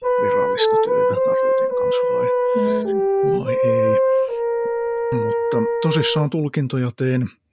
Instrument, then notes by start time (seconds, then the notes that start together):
horn
0.02 B4
0.57 A4
0.86 B4
1.13 C5
1.70 B4
2.84 G4
3.44 C5
4.28 A#4